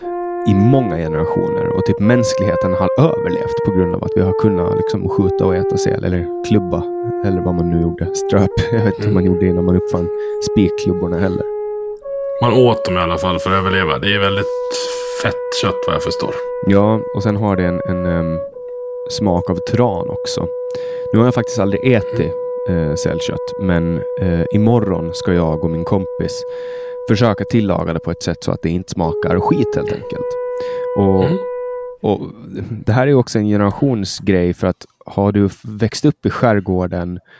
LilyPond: \new Staff \with { instrumentName = "horn" } { \time 4/4 \tempo 4 = 60 f'4 ais'4 c''4 ais'4 | a'4 g'4 f'2 | g'8 ais'8 gis'2. | cis''4. ais'8 b'2~ |
b'4. cis''4 b'4.~ | b'1~ | b'1~ | b'4 gis'4 b'2 | }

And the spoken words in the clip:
i många generationer och typ mänskligheten har överlevt på grund av att vi har kunnat liksom skjuta och äta säl eller klubba eller vad man nu gjorde. Ströp. Jag vet inte mm. hur man gjorde innan man uppfann spikklubborna heller. Man åt dem i alla fall för att överleva. Det är väldigt fett kött vad jag förstår. Ja, och sen har det en, en um, smak av tran också. Nu har jag faktiskt aldrig ätit uh, sälkött, men uh, imorgon ska jag och min kompis försöka tillaga det på ett sätt så att det inte smakar skit helt enkelt. Och, mm. och Det här är också en generationsgrej för att har du växt upp i skärgården,